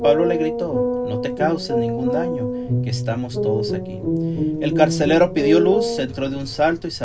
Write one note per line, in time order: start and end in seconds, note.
0.00 0.67 A#3
0.72 1.37 B3
1.37 1.69 F#3
1.69 2.02 A#3
2.02 2.68 B3
2.68 3.34 B2
3.34 3.67 G#3
3.68 4.02 F#3
4.02 4.35 E3
4.36 4.69 D#3
4.69 5.02 E3
5.03 5.37 F#3
5.37 5.70 G#3
5.70 6.04 A#3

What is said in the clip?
Pablo le gritó, no te causes ningún daño, que estamos todos aquí. El carcelero pidió luz, entró de un salto y se